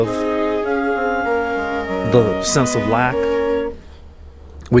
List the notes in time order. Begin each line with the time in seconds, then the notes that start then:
0.00 C4 D#4 G#4 D#5
0.62 C#4 F5
0.95 C4
1.24 A#3 A#4
1.55 G#3
1.84 F#3 D#5
2.45 G#3 B3 B4
3.07 A#3 C#4 A#4 C#5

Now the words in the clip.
of the sense of lack. We